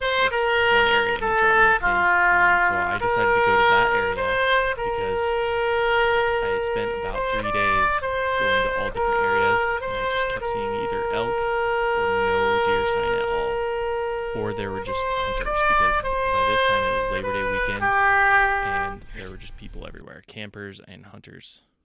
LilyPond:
\new Staff \with { instrumentName = "oboe" } { \time 4/4 \tempo 4 = 101 c''8 ais'4. a'4 f'4~ | f'4 ais'2 c''4 | ais'1 | c''8 d''4 c''4. ais'4~ |
ais'8 c''4 ais'2~ ais'8~ | ais'1~ | ais'4 c''4 d''4 c''4~ | c''4 b'4 g'2 | }